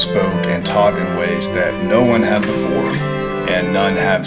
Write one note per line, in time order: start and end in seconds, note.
0.00 0.61 F3
0.00 0.59 A4
0.00 0.30 A4
0.00 0.30 C5
0.30 0.60 B4
0.30 0.60 D5
0.62 0.91 E3
0.62 1.50 G4
0.62 1.78 C5
0.62 1.22 E5
0.91 1.20 F3
1.20 2.39 G3
1.20 2.39 D5
1.50 1.65 F4
1.66 1.78 E4
1.78 2.38 F4
1.78 2.38 B4
2.38 2.97 C3
2.38 2.97 E4
2.38 3.00 G4
2.38 2.98 C5
2.97 3.27 C4
2.97 3.56 G4
2.97 4.16 C5
2.97 3.57 E5
3.32 3.56 B3
3.56 4.16 A3
3.56 4.15 A4
3.56 4.16 F#5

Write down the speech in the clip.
spoke and taught in ways that no one had before and none have